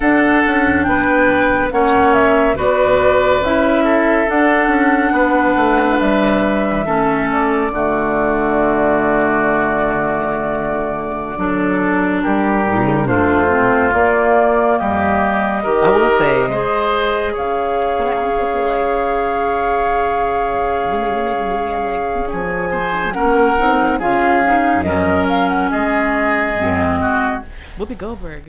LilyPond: <<
  \new Staff \with { instrumentName = "flute" } { \time 4/4 \tempo 4 = 70 fis''4 g''4 fis''8 e''8 d''4 | e''4 fis''2 e''4~ | e''8 d''2.~ d''8~ | d''2~ d''16 ais'4 c''8.~ |
c''16 d''4 dis''2~ dis''8.~ | dis''16 f''2.~ f''8.~ | f''2 gis''4 fis''4 | f''4 dis''8 f''16 fis''16 dis''2 | }
  \new Staff \with { instrumentName = "oboe" } { \time 4/4 a'4 b'4 cis''4 b'4~ | b'8 a'4. b'2 | a'4 fis'2.~ | fis'4~ fis'16 a'4 g'4 f'8.~ |
f'4~ f'16 g'4 ais'4 c''8.~ | c''16 cis''2.~ cis''8.~ | cis''2~ cis''8 c''8 ais'4 | gis'4 ais'4 gis'4. fis'8 | }
  \new Staff \with { instrumentName = "clarinet" } { \time 4/4 d'2 cis'4 fis'4 | e'4 d'2. | cis'4 a2.~ | a4~ a16 d'4. dis'8 d'8 c'16~ |
c'16 ais2 g'4 gis'8.~ | gis'1~ | gis'2. cis'8 dis'8 | f'8 dis'8 cis'2 c'4 | }
  \new Staff \with { instrumentName = "bassoon" } { \time 4/4 d'8 cis'8 b4 ais4 b4 | cis'4 d'8 cis'8 b8 a8 g4 | a4 d2.~ | d4~ d16 fis4 g4 a8.~ |
a16 ais4 g4 dis4 gis8.~ | gis16 cis2.~ cis8.~ | cis2 f4 ais8 c'8 | cis'4 fis4 gis2 | }
>>